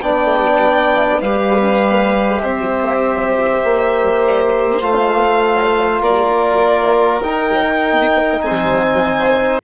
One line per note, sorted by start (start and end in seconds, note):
0.00 1.21 B3
0.00 1.22 D4
0.00 1.22 D5
0.00 1.20 G5
1.21 2.41 G3
1.21 4.81 G4
1.21 2.42 B4
1.21 2.41 F5
2.41 3.61 C4
2.41 6.00 C5
2.41 4.82 E5
3.63 4.81 A#3
4.81 6.00 A3
4.81 7.21 F4
4.81 6.02 F5
6.00 7.21 A#3
6.00 8.40 A#4
6.00 7.22 D5
7.22 9.59 D#4
7.22 8.43 D#4
7.22 8.41 G5
8.41 9.59 C4
8.41 9.59 C5
8.41 9.59 G#5